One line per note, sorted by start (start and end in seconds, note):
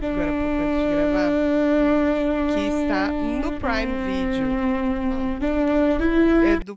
0.00 3.60 D4
3.61 5.40 C4
5.40 5.99 D4
5.99 6.59 E4